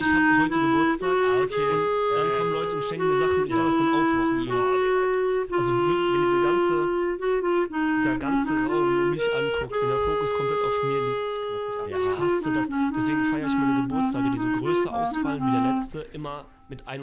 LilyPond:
\new Staff \with { instrumentName = "clarinet" } { \time 4/4 \tempo 4 = 121 dis'4 e'4 fis'4 gis'4~ | gis'2 fis'4 e'4~ | e'4 fis'2 f'4~ | f'2~ f'8 fis'8 f'8 dis'8~ |
dis'8 cis'8 dis'8 f'4 ais'4 gis'8~ | gis'1 | fis'8 f'8 dis'8 cis'8 dis'4 cis'4 | c'8 cis'8 dis'8 f'8 ais8 dis'16 cis'16 c'4 | }